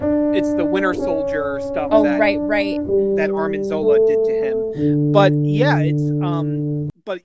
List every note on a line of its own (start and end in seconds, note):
0.00 0.95 D4
0.98 1.89 C#4
1.89 2.84 D4
2.87 3.81 G3
3.81 4.75 A3
4.75 6.89 D3